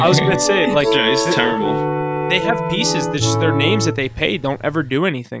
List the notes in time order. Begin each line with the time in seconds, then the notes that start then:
0.00 B3 D4 F#4 D5
0.40 G#4
0.80 A3 E4 A4 C#5
1.56 D3 F#4 B4
2.37 E3 E4
2.76 D4 G#4
3.16 A2 C#4 E4 A4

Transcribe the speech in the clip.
I was gonna say, like yeah, he's th- terrible. they have pieces that just their names that they pay don't ever do anything.